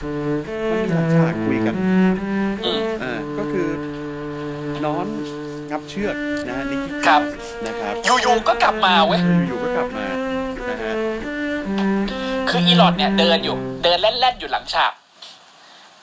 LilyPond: \new Staff \with { instrumentName = "cello" } { \time 4/4 \tempo 4 = 139 d4 a4 e4 a,4 | fis4 g4 a4 d4~ | d1~ | d2 d'4 cis'4 |
d'4 ais2 a8 ais8 | a8 g8 f4 b4 c'4~ | c'8 b8 a4 d'4 g4 | c'4 f4 g4 c4 | }